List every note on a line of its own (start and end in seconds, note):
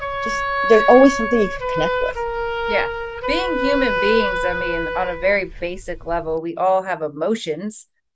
0.00 1.60 C#5
1.60 2.13 B4
2.15 3.22 A#4
3.22 5.36 B4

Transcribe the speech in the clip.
just there's always something you could connect with. Yeah. Being human beings, I mean, on a very basic level, we all have emotions.